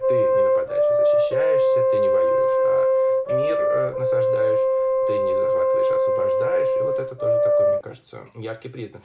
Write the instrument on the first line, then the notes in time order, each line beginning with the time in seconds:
horn
0.00 C5
0.67 D5
1.31 C5
3.25 D5
3.92 C5
7.18 D5